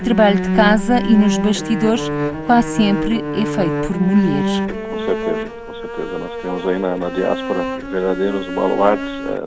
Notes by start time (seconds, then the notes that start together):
0.00 F#3
0.77 G3
1.58 D#3
1.94 D3
2.32 D#3
3.13 D3
3.90 G3
4.71 A3
5.46 A#3
7.02 C4
7.81 C#4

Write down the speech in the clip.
trabalho de casa e nos bastidores quase sempre é feito por mulheres. Com certeza, com certeza. Nós temos aí na, na diáspora verdadeiros baluartes. Eh,